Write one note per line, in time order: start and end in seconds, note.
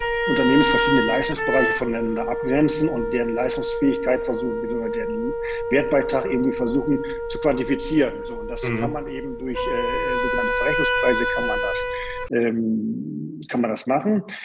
0.00 1.35 A#4
1.36 1.81 A4
1.81 9.54 A#4
9.54 12.27 B4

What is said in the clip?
Unternehmens verschiedene Leistungsbereiche voneinander abgrenzen und deren Leistungsfähigkeit versuchen, bzw. deren Wertbeitrag irgendwie versuchen zu quantifizieren. So, und das mhm. kann man eben durch äh, sogenannte Verrechnungspreise kann man das, ähm, kann man das machen.